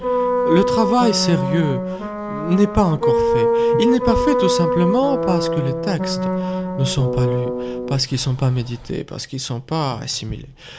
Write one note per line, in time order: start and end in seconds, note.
0.00 0.99 B3
0.99 1.98 F#3
1.98 2.98 G#3
3.00 3.97 A#3
3.97 4.97 B3
5.01 5.97 E3
5.97 6.95 F#3
6.95 7.95 B2